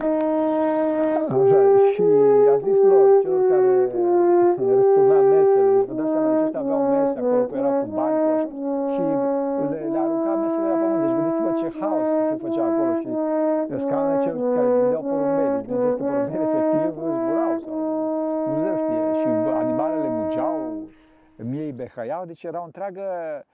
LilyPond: \new Staff \with { instrumentName = "horn" } { \time 4/4 \tempo 4 = 92 dis'2 g'4 gis'4 | g'4 fis'4 f'4 g'4~ | g'4 dis'4 cis'4 b8 cis'8 | dis'4 cis'2 e'4~ |
e'2 dis'4 e'4 | dis'4 cis'4 b4 cis'4 | b8 cis'8 dis'4 e'4 dis'4~ | dis'1 | }